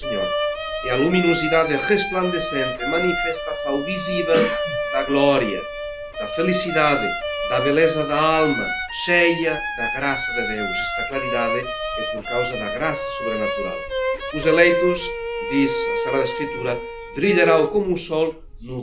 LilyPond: \new Staff \with { instrumentName = "violin" } { \time 4/4 \tempo 4 = 108 d''4 dis''4 f''4 g''4 | dis''4 f''4 d''2~ | d''2. dis''4 | f''4 d''4 dis''4 fis''4 |
ais''4 gis''4 fis''4 f''4 | cis''4 dis''4 f''8 dis''8 cis''4~ | cis''4 c''8 cis''16 dis''16 c''4 ais'4~ | ais'2. gis'4 | }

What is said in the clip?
Senhor. É a luminosidade resplandecente, manifestação visível da glória, da felicidade, da beleza da alma, cheia da graça de Deus. Esta claridade é por causa da graça sobrenatural. Os eleitos, diz a Sagrada Escritura, brilharão como o sol no